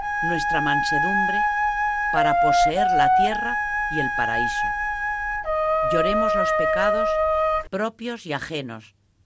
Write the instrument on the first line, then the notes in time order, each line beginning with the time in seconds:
flute
0.00 G#5
2.15 F5
2.74 F#5
3.29 G#5
5.44 D#5